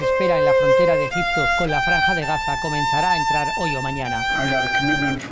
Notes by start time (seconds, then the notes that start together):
0.00 C5
1.10 F5
1.68 G5
2.21 A5
4.04 G5